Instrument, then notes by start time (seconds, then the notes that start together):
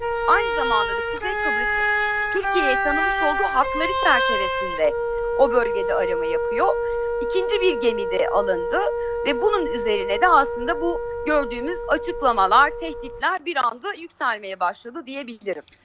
oboe
0.00 A#4
1.21 G#4
2.42 G4
3.62 C5
4.81 A#4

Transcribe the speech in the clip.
Aynı zamanda da Kuzey Kıbrıs'ın Türkiye'ye tanımış olduğu hakları çerçevesinde o bölgede arama yapıyor. İkinci bir gemi de alındı ve bunun üzerine de aslında bu gördüğümüz açıklamalar, tehditler bir anda yükselmeye başladı diyebilirim.